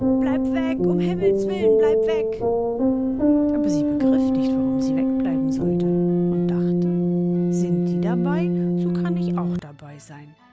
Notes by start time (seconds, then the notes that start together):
0.00 C4
0.77 F3
1.20 G3
1.59 A3
2.40 A#3
2.79 C4
3.19 D4
3.99 C4
5.60 F3